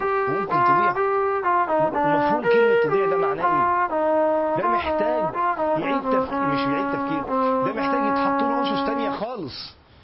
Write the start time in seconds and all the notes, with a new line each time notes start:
0.00 G4
0.50 F4
0.95 G4
1.43 F4
1.67 D#4
1.94 D4
2.43 A#4
2.88 G4
3.41 F4
3.90 D#4
4.62 F4
4.85 D#4
5.33 F4
5.57 D#4
5.82 C#4
6.02 C4
6.30 C#4
7.27 C4
7.74 C#4